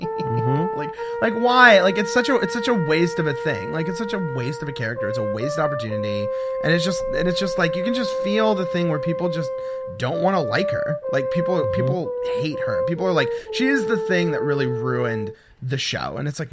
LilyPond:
\new Staff \with { instrumentName = "horn" } { \time 4/4 \tempo 4 = 125 a'2 ais'2~ | ais'1~ | ais'2~ ais'16 c''4 d''8.~ | d''16 c''2.~ c''8.~ |
c''1~ | c''4 d''2 c''4~ | c''4 b'4 c''4 ais'4 | a'1 | }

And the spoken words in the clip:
Like, like why? Like it's such a it's such a waste of a thing. Like it's such a waste of a character. It's a waste opportunity, and it's just and it's just like you can just feel the thing where people just don't want to like her. Like people people hate her. People are like, she is the thing that really ruined the show, and it's like,